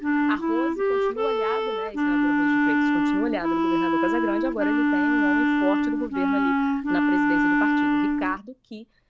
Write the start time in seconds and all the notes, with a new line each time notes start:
0.00 D4
0.38 E4
0.76 G4
1.14 A4
1.94 D4
3.40 E4
4.56 D4
6.09 C#4
6.83 D4